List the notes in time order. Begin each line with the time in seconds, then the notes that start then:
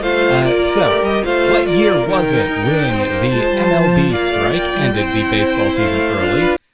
0.00 A3 F4 C5 F5
0.44 A#3 A#4 D5
0.84 A3 G4
1.02 G3 D#5
1.23 A3 F4 C5 F5
1.66 A#3 A#4 D5
2.07 D#3 D#4 G5
2.48 D#4
2.66 D4
2.88 C4 C5
3.10 A#3
3.31 G#3 F4 A5
3.51 G3
3.72 F3
4.10 A#3 D5 F5
4.32 A3
4.52 A#3 G5
4.75 G3
4.94 C4 E4 C5
5.75 A3 F5
6.18 D4 F4
6.39 B4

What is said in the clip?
uh, so, what year was it when the MLB strike ended the baseball season early?